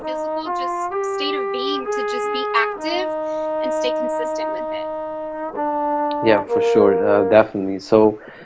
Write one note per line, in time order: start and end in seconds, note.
0.00 0.45 D#4
0.45 0.91 F4
0.91 1.83 G4
1.84 2.76 G#4
2.77 5.53 D#4
5.56 6.46 D4
6.46 7.38 A#3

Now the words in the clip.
physical just state of being to just be active and stay consistent with it. Yeah, for sure, uh, definitely. So,